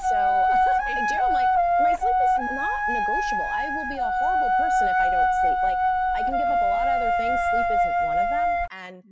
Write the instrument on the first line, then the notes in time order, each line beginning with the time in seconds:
flute
0.00 F#5
0.79 G#5
1.18 F#5
1.56 F5
1.99 F#5
2.38 G#5
3.94 F#5
6.31 F5